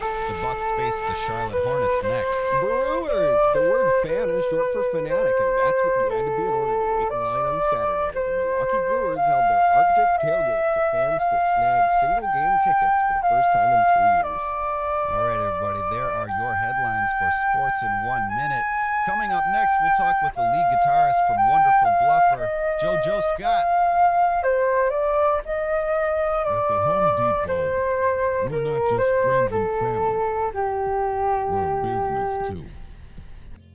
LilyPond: \new Staff \with { instrumentName = "flute" } { \time 4/4 \tempo 4 = 59 a'4. b'8 c''4 d''8 c''8 | b'4 c''4 a'4 d''4 | c''4 f''4 e''4 f''4 | g''4 f''4 d''2 |
g''2 gis''4 g''4 | f''4 g''8 f''8 dis''4 f''4 | c''8 d''8 dis''4 d''4 c''4 | ais'8 c''8 a'4 g'2 | }